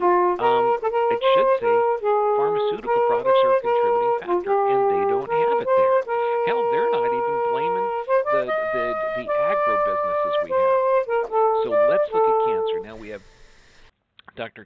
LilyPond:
\new Staff \with { instrumentName = "saxophone" } { \time 4/4 \tempo 4 = 149 f'4 ais'4 a'16 ais'8. c''4 | ais'4 gis'2 ais'4 | c''4 ais'4. f'8 g'4~ | g'4 ais'4 c''4 ais'4~ |
ais'1 | c''8 d''8 dis''2 d''4~ | d''2 c''4. ais'8 | a'4 d''4 a'2 | }